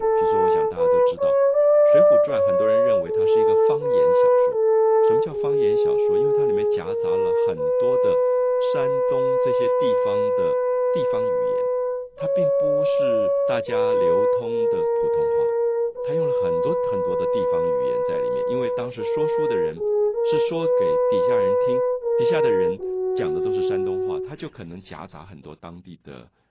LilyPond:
\new Staff \with { instrumentName = "horn" } { \time 4/4 \tempo 4 = 79 a'4 b'8 cis''8 d''4 cis''4 | a'4 b'4 a'4 gis'4~ | gis'4 ais'4 b'2~ | b'1 |
cis''2 b'4 ais'4~ | ais'4 b'2.~ | b'4 ais'4 gis'8 ais'8 b'4~ | b'4 ais'4 fis'2 | }